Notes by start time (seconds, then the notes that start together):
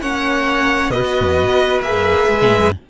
0.00 A#3 C#4 C#5 F#5
0.88 B3 F#4 B4 D#5
1.81 A#3 G#4 E5
2.27 G#3